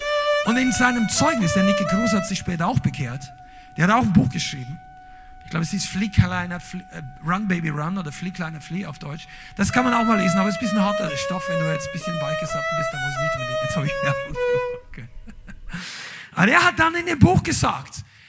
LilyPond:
\new Staff \with { instrumentName = "violin" } { \time 4/4 \tempo 4 = 130 d''4 fis''4. e''8 d''4 | e''4 fis''2.~ | fis''1~ | fis''1~ |
fis''1~ | fis''4 e''2 dis''4 | cis''2 dis''4 e''4 | fis''8 e''8 dis''4 cis''4 b'4 | }